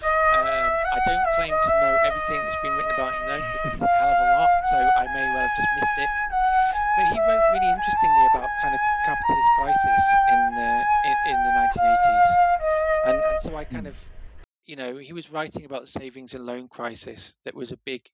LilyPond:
\new Staff \with { instrumentName = "flute" } { \time 4/4 \tempo 4 = 143 dis''4 e''4 fis''4 e''8 dis''8 | e''4 dis''2.~ | dis''4 f''2 fis''4 | gis''2. fis''4 |
gis''4 e''4 fis''8 gis''8 a''4 | gis''2 ais''4 g''4~ | g''4 gis''2 g''4 | f''2 dis''2 | }